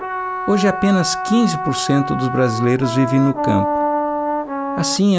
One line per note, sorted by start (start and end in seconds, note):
0.00 2.78 F#4
2.81 3.34 E4
3.34 4.45 D4
4.45 4.99 C#4